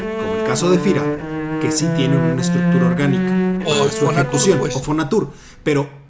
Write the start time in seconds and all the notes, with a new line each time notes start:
0.00 A3
0.59 D3
1.19 D#3
1.81 E3
2.37 F3
3.00 F#3
3.63 G#3
3.88 A3
4.22 B3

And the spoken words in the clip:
como el caso de FIRA, que sí tienen una estructura orgánica o para su ejecución, pues. o Fonatur. Pero